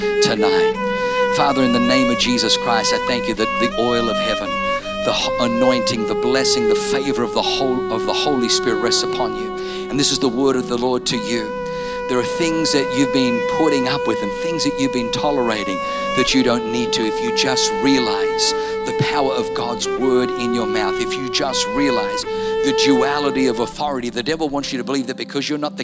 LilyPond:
\new Staff \with { instrumentName = "violin" } { \time 4/4 \tempo 4 = 81 gis'8 a'8 b'4 cis''4 b'4~ | b'8 cis''8 dis''4 cis''8 dis''8 c''4 | gis'2 fis'2~ | fis'2. b'4~ |
b'1~ | b'4 cis''4 a'2~ | a'2~ a'8. g'16 fis'4~ | fis'4 b'4 a'2 | }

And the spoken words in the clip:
tonight. Father, in the name of Jesus Christ, I thank you that the oil of heaven, the anointing, the blessing, the favor of the whole of the Holy Spirit rests upon you. And this is the word of the Lord to you there are things that you've been putting up with and things that you've been tolerating that you don't need to if you just realize the power of God's word in your mouth. If you just realize the duality of authority, the devil wants you to believe that because you're not the